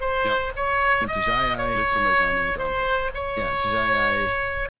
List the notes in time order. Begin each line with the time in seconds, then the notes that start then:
0.00 C5
0.56 C#5
1.07 D#5
1.57 C#5
2.58 C5
3.14 C#5